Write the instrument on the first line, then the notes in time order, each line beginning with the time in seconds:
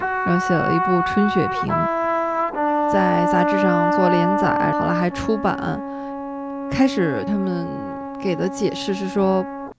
trombone
0.00 F#4
1.68 E4
2.54 D4
5.06 C#4